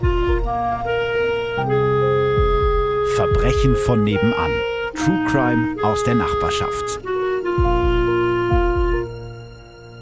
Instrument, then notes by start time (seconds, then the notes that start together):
clarinet
0.00 F4
0.43 A#3
0.84 A#4
1.66 G#4
4.11 A#4
4.93 D#4
5.75 G#4
7.03 F#4
7.42 F4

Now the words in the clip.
Verbrechen von nebenan. True Crime aus der Nachbarschaft.